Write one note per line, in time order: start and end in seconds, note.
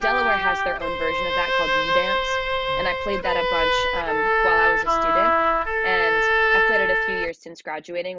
0.00 0.80 G4
0.80 3.22 C5
3.22 4.03 B4
4.06 4.85 A4
4.85 5.65 E4
5.65 7.27 A4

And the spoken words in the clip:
Delaware has their own version of that called U Dance, mm-hmm. and I played that a bunch um, while I was a student, and have played it a few years since graduating.